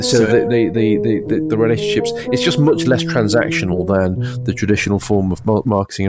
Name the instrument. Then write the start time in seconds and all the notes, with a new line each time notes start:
tuba
0.00 B3
0.28 A#3
0.74 G#3
1.25 D#3
1.75 G#3
1.98 A#3
2.25 B3
2.71 E3
3.19 D#3
3.43 E3
3.70 F#3
4.15 B2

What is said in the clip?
so, the, the, the, the, the relationships, it's just much less transactional than the traditional form of marketing